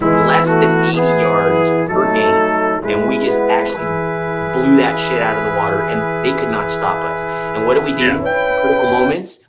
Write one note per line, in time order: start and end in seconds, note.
0.00 1.87 E3
0.00 0.46 G#3
0.00 0.95 B3
0.00 0.46 E4
0.46 0.92 A3
0.46 0.93 F#4
0.95 1.88 B3
0.95 1.88 E4
0.95 1.88 G#4
1.87 2.81 F#3
1.87 2.82 A3
1.87 2.81 D#4
1.87 2.81 A4
2.81 3.26 G#3
2.81 3.74 G#3
2.81 3.73 E4
2.81 8.23 B4
3.26 3.73 B3
3.73 8.19 E3
3.73 9.13 E4
3.73 8.19 G#4
8.19 9.12 C#4
8.19 9.13 B4
8.19 9.13 G5